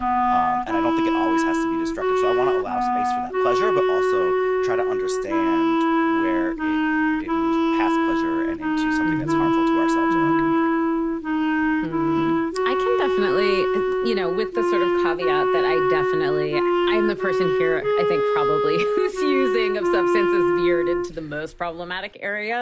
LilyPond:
\new Staff \with { instrumentName = "clarinet" } { \time 4/4 \tempo 4 = 91 b4 e'2 fis'4 | b4 fis'2. | e'2 dis'4 e'4~ | e'4 dis'4 e'2~ |
e'4 dis'4 e'4 fis'4~ | fis'2 f'4 fis'4~ | fis'4 f'4 fis'4 gis'4~ | gis'4 fis'4 f'2 | }